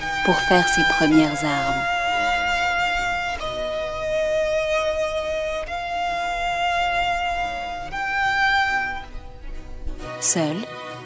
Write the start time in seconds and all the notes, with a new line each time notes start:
0.00 G5
1.11 F5
3.39 D#5
5.66 F5
7.90 G5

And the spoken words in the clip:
pour faire ses premières armes. seul